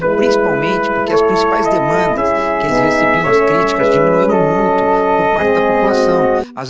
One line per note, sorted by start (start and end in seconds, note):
0.00 1.09 G#3
0.00 2.66 E4
0.00 1.07 B4
1.07 2.14 A3
1.07 2.14 A4
1.07 1.63 C#5
1.64 2.17 D#5
2.14 2.68 C#4
2.14 3.23 G#4
2.14 4.28 E5
2.66 3.23 B3
2.66 3.20 D#4
3.23 3.79 A3
3.23 5.36 C#4
3.23 3.76 C#5
3.77 4.29 G#3
3.77 4.31 B4
4.28 5.37 F#3
4.28 5.37 A4
4.28 6.43 D#5
5.36 6.44 G#3
5.36 6.43 C4
5.36 5.89 G#4
5.89 6.42 F#4